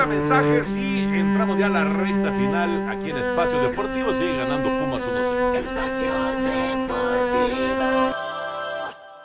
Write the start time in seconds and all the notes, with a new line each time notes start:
0.00 D3
0.65 G3
3.09 B3
3.76 C4
4.98 B3
5.65 C4
6.89 B3
7.50 C4